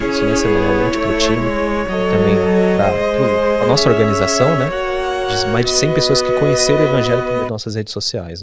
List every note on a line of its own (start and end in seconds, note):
0.00 0.44 C#4
0.00 1.86 E4
0.00 0.91 G#4
0.00 1.87 C#5
0.44 0.90 B3
0.94 1.38 A3
0.94 2.80 C#5
1.38 1.85 G#3
1.88 2.81 F#3
1.88 2.81 A4
1.88 3.75 D#5
2.80 3.77 G#3
2.80 4.69 G#4
2.80 3.73 C5
3.73 4.67 C#4
3.73 5.60 C#5
3.73 4.69 E5
4.67 5.61 A#3
4.67 7.49 F#4
4.67 5.64 F#5
5.62 7.49 B3
5.62 7.49 B4
5.62 7.49 D#5